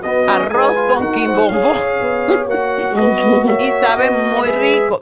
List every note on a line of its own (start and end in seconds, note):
0.00 0.49 B3
0.00 0.25 B3
0.00 0.49 F#4
0.00 0.49 D#5
0.25 0.49 C#4
0.49 0.98 G#3
0.49 0.75 D#4
0.49 1.01 B4
0.49 0.98 G#5
0.75 0.95 F4
0.95 1.48 D#4
0.95 1.44 F#4
0.95 1.25 A#4
0.95 1.48 F#5
1.25 1.48 C5
1.48 2.00 C#4
1.48 2.49 G#4
1.48 2.95 C#5
1.48 2.46 F5
2.00 2.45 B3
2.45 2.94 A#3
2.45 4.44 F#4
2.45 2.96 F#5
2.96 3.43 B3
2.96 3.45 B4
2.96 3.45 D#5
3.43 3.92 A#3
3.43 3.95 C#5
3.43 3.95 E5
3.95 4.45 B3
3.95 4.93 B4
3.95 4.43 D#5
4.43 4.93 G#3
4.43 4.93 G#4
4.43 4.92 E5